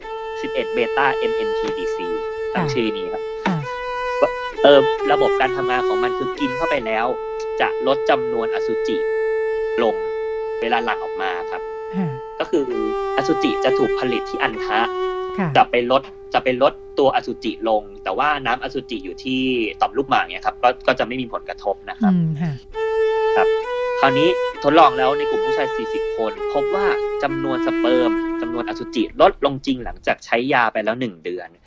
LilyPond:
\new Staff \with { instrumentName = "violin" } { \time 4/4 \tempo 4 = 66 a'1 | b'4 a'8 g'8 fis'4 b'8 a'8~ | a'1~ | a'2 g'2 |
fis'4 g'2.~ | g'1~ | g'4 a'4 b'4 a'4~ | a'4 gis'4 e'2 | }